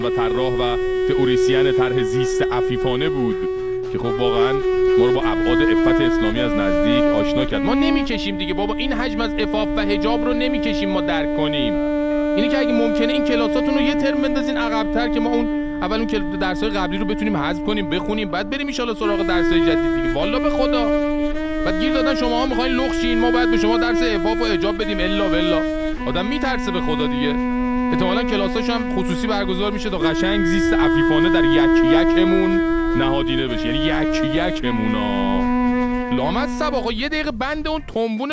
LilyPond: \new Staff \with { instrumentName = "viola" } { \time 4/4 \tempo 4 = 52 fis'2.~ fis'8 g'8 | fis'8 e'4 d'4 cis'8 d'4~ | d'1~ | d'1~ |
d'8 e'4 d'4 dis'4 e'8~ | e'4. dis'4 b4.~ | b2 e'2~ | e'4 dis'4 b2 | }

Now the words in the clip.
و طراح و تئوریسین طرح زیست عفیفانه بود؟ که خب واقعا ما رو با ابعاد افت اسلامی از نزدیک آشنا کرد. ما نمی‌کشیم دیگه بابا. این حجم از افاف و حجاب رو نمی‌کشیم ما درک کنیم. اینی که اگه ممکنه این کلاساتون رو یه ترم بندازین عقبتر که ما اون اول اون درسای قبلی رو بتونیم حذف کنیم بخونیم بعد بریم ان سراغ درسای جدید دیگه. والا به خدا. بعد گیر دادن شما ها می‌خواین لخشین ما باید به شما درس افاف و حجاب بدیم. الا بلا آدم میترسه به خدا دیگه. احتمالا کلاساش هم خصوصی برگزار میشه تا قشنگ زیست عفیفانه در یک یکمون. نهادینه بشه یعنی یک یکمونا. لامصب آقا یه دقیقه بند اون تنبون